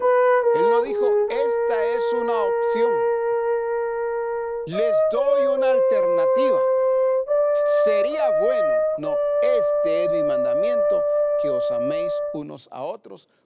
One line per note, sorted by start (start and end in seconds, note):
0.00 0.42 B4
0.42 0.85 A#4
0.86 1.28 G#4
1.28 4.71 A#4
4.72 5.14 D#5
5.14 5.56 C#5
5.56 7.27 C5
7.27 8.11 D5
8.11 8.96 D#5
9.02 12.43 D5